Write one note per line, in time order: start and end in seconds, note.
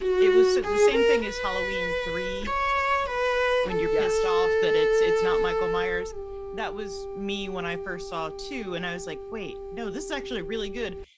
0.01 0.62 F#4
0.63 0.93 G#4
0.93 1.20 A#4
1.20 2.42 B4
2.46 3.06 C#5
3.06 3.67 B4
3.69 6.12 A4
6.12 11.01 G4